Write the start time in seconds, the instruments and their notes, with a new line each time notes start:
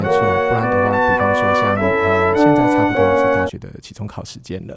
0.00 tuba A#3, trombone F#4, horn C#5, trumpet F#5
0.62 tuba B3, horn B4, trumpet D5
0.92 trumpet A5
1.19 trumpet D5
1.76 tuba C#4, trombone E4, horn A4, trumpet E5
2.34 tuba D4, trombone D4, trumpet F#5
2.60 horn B4
2.92 tuba A#3, trombone C#4, horn C#5